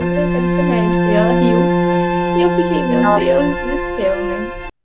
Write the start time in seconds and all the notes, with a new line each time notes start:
0.00 F3 F4 C5 A5
3.51 F4